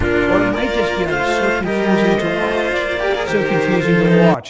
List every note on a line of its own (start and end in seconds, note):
0.00 0.54 A#2
0.00 0.55 D4
0.00 0.51 F4
0.00 0.53 A#4
0.51 1.08 A#3
0.51 1.64 F4
0.51 1.05 A#4
0.51 1.08 D5
1.08 1.63 A3
1.08 1.63 C5
1.08 1.64 F5
1.64 2.17 G3
1.64 2.18 G4
1.64 2.18 A#4
1.64 2.72 D#5
2.17 2.72 A3
2.17 2.99 F4
2.17 3.00 C5
2.72 3.27 A#3
2.72 3.26 D5
2.99 3.13 G4
2.99 3.82 A#4
3.14 3.27 G#4
3.26 3.82 D#3
3.26 3.79 G4
3.26 4.34 C5
3.79 4.34 F3
3.79 4.06 F4
3.79 4.34 A4
4.08 4.34 D#4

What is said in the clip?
or it might just be like it's so confusing to watch so confusing to watch.